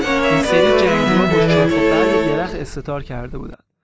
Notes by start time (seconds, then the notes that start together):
0.00 A#3 C#4 C#5 F#5
0.23 E5
0.43 B3 B4 D5
0.49 F#4
0.67 A3
0.86 G#3 B3 E5
1.06 F#3
1.27 E3 E4 A4
1.47 G#4 D5
1.69 A3 A4 C#5